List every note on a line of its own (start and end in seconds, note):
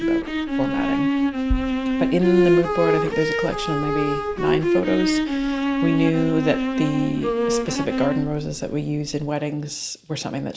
0.00 0.22 E4
0.26 0.47 D#4
0.47 1.32 C#4
1.32 2.19 C4
2.22 2.63 F4
2.63 3.07 G#4
3.11 3.50 A#4
3.50 4.37 G#4
4.37 4.59 F#4
4.62 4.83 F4
4.83 5.26 D#4
5.26 6.12 C#4
6.12 7.21 C4
7.23 7.66 A#3
7.67 7.75 C4
7.75 7.85 C#4
7.87 8.31 C4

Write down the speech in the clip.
about formatting. But in the mood board, I think there's a collection of maybe nine photos we knew that the specific garden roses that we use in weddings were something that